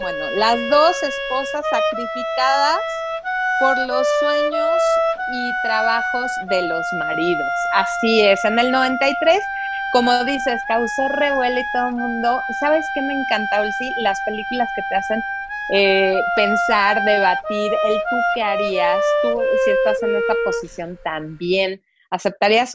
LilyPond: \new Staff \with { instrumentName = "clarinet" } { \time 4/4 \tempo 4 = 93 cis''2~ cis''8 dis''8 e''4~ | e''4 fis''4 d''4 e''4 | fis''2 f''2~ | f''2~ f''8 g''4.~ |
g''8 gis''2 g''4.~ | g''1 | gis''8 g''8 f''4 g''4 dis''4 | f''8 dis''8 d''4 c''4 ais'4 | }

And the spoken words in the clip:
Bueno, las dos esposas sacrificadas por los sueños y trabajos de los maridos. Así es, en el 93, como dices, causó revuelo y todo el mundo, ¿sabes qué me encanta, Ulsi? Las películas que te hacen eh, pensar, debatir, el tú qué harías, tú si estás en esta posición también, ¿aceptarías